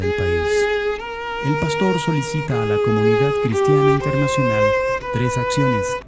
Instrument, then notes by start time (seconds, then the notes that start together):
violin
0.00 G#4
0.98 A#4
2.50 G#4
3.52 G4
4.00 C5
5.00 B4